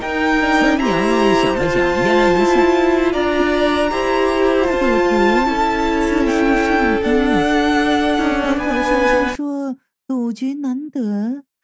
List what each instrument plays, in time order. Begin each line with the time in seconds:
0.00 viola D#4, cello D#4, violin A#4 G5
0.40 viola D4
0.77 cello E4, viola G4, violin C5 A#5
1.56 cello F4, viola F4, violin A5
2.38 cello E4
3.12 cello D4, violin D5 A#5
3.89 cello E4, viola G4, violin C5
4.66 viola F4, cello F4, violin A5
5.45 cello C#4, viola E4, violin A4
6.26 violin G5
7.01 cello D4, viola D4, violin F#5
8.18 cello C#4
8.57 cello B3, violin B4 G#5